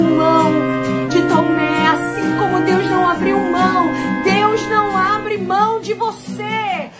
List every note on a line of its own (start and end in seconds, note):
0.00 1.07 C4
0.00 1.11 G4
0.00 1.09 C5
0.00 1.05 D#5
1.07 2.12 D4
1.07 2.15 F4
1.07 3.19 A#4
1.07 2.12 F5
2.12 3.20 D#4
2.12 5.28 D#4
2.12 3.17 G5
3.18 4.24 C4
3.18 5.28 C5
3.18 5.28 G#5
4.24 5.28 G#3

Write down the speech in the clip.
mão de Tomé, assim como Deus não abriu mão, Deus não abre mão de você.